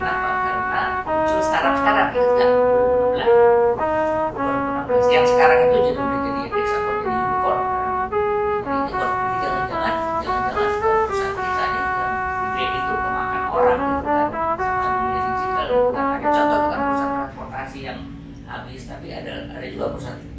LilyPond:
\new Staff \with { instrumentName = "trombone" } { \time 4/4 \tempo 4 = 111 fis'2 dis'4 cis'4 | b2 ais4 dis'4 | cis'4 b2 cis'4 | gis'4 fis'2 gis'4 |
cis'8 fis'4. e'4 fis'8 gis'8 | a'8 g'8 fis'2.~ | fis'4 b8 cis'8 d'8 e'8 fis'4~ | fis'4 b8 cis'8 d'4 cis'4 | }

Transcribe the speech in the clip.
Kenapa? Karena muncul startup startup ingat nggak 2016 2016 yang sekarang itu jadi udah jadi Dexacon jadi unicorn tuh jadi ini kok ini jangan-jangan jangan-jangan perusahaan kita nih yang gede itu kemakan orang gitu kan sama dunia digital gitu kan. Ada contoh tuh kan perusahaan transportasi yang habis tapi ada ada juga perusahaan